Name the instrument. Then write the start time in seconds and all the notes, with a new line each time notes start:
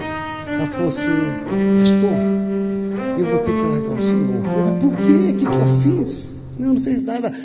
double bass
0.00 D#4
0.47 D4
0.72 C4
0.96 D4
1.48 G3
2.97 C4
3.22 A#3
3.45 A3
3.95 G3
4.45 F3
4.96 G3
5.48 C3